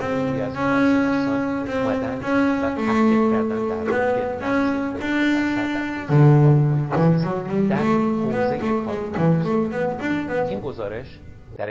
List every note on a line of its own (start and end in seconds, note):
0.00 0.54 C4
0.54 1.65 C#4
1.66 2.21 C4
2.21 2.77 C#4
2.77 3.88 A3
3.91 4.40 B3
4.40 4.95 C#4
5.01 6.09 D4
6.09 6.92 D3
6.95 7.23 E3
7.23 7.48 F#3
7.48 7.76 G3
7.77 8.31 A3
8.31 8.59 B3
8.61 8.87 A3
8.87 9.15 G#3
9.17 9.43 E3
9.43 9.71 A3
9.71 9.99 B3
10.00 10.28 D4
10.28 10.56 B3